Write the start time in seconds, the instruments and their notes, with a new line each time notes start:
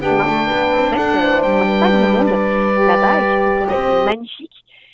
0.00 double bass B3, saxophone D4, horn G4, oboe G5
0.27 double bass A3, horn A4
0.46 double bass B3, horn B4
0.71 double bass C4
0.95 double bass D4, horn A4, oboe F#5
1.20 horn C5
1.42 double bass G3, oboe G5
1.66 horn B4
2.26 oboe D5
2.75 saxophone G4
3.68 double bass C4, horn C5, oboe D#5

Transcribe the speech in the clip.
d'humains. En fait, euh, on ne croise pas grand monde là-bas et c'est une forêt magnifique,